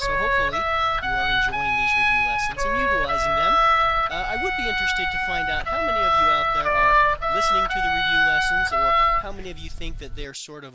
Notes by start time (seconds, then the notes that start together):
0.00 C#5
0.52 E5
1.01 F#5
1.52 G#5
2.56 C#5
3.07 E5
4.10 F#5
5.65 E5
6.64 D5
7.21 E5
7.69 F#5
8.71 E5